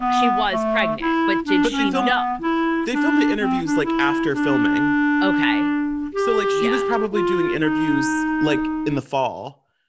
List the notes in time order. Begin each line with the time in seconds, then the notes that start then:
0.00 B3
0.50 A3
0.99 E4
1.44 D4
1.70 C#4
1.92 B3
2.39 E4
2.91 D4
3.38 C4
3.63 D4
3.82 E4
4.32 D4
6.12 G4
7.12 F4
7.58 D#4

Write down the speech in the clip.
she was pregnant, but did But they she filmed- know? They filmed the interviews like after filming. Okay, So like she was probably doing interviews like in the fall.